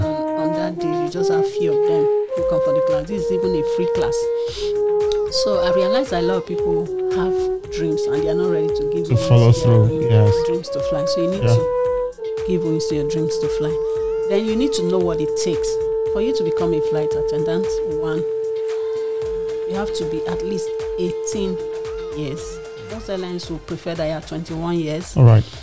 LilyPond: \new Staff \with { instrumentName = "horn" } { \time 4/4 \tempo 4 = 79 dis'4 f'8 g'8 gis'4 c''4 | ais'2 gis'4 c''4 | ais'8 gis'8 fis'4 gis'2 | cis''8 b'8 ais'4 cis''4 b'4 |
a'1~ | a'1~ | a'1~ | a'1 | }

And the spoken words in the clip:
and on that day, you just have few of them who come for the class. This is even a free class. So I realize that a lot of people have dreams and they are not ready to give To follow through. dream- Yes. dreams to fly. So you need Yeah. to give wings to your dreams to fly. Then you need to know what it takes for you to become a flight attendant. One, you have to be at least 18 years. Most airlines will prefer that you are 21 years. All right.